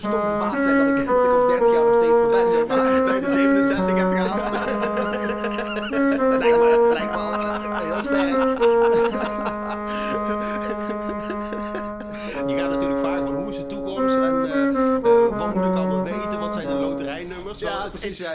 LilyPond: \new Staff \with { instrumentName = "bassoon" } { \time 4/4 \tempo 4 = 112 gis4 cis'4 b4 ais4~ | ais4 c'4 cis'4 fis4 | gis2. cis'8 c'8 | ais4 gis2 cis'8 c'8 |
ais4 gis2.~ | gis2. cis4~ | cis2 c'4 cis'8 c'8 | ais8 gis8 fis4 gis4 cis4 | }